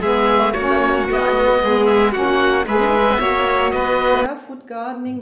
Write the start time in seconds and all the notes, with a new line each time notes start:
0.00 G#3 B3 G#4 E5
0.53 A#3 C#4 F#4 C#5
1.08 B3 D#5
1.62 G#3 G#4
1.85 E5
2.12 A#3 C#4 F#4 F#5
2.65 G#3 G#4 B4 E5
3.18 A#3 F#4 C#5
3.70 B3 B4 D#5